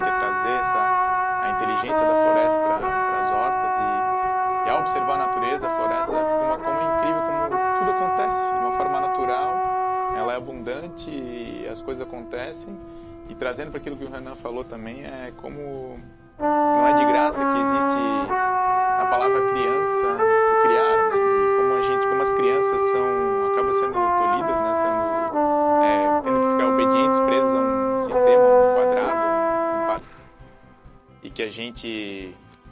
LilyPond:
\new Staff \with { instrumentName = "trombone" } { \time 4/4 \tempo 4 = 64 fis'2 dis'4 fis'4~ | fis'2 e'8 dis'8 e'4 | fis'2. e'4~ | e'1~ |
e'4. d'4 cis'4 fis'8~ | fis'8 g'4 a'4 g'4.~ | g'4. f'8 e'4 d'4 | c'2 b4 e'4 | }